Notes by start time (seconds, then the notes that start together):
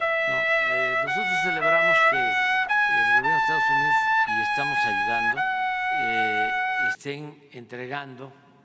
0.00 E5
1.07 F#5
1.60 E5
2.12 F#5
2.68 G#5
3.23 A5
4.26 G#5
5.35 F#5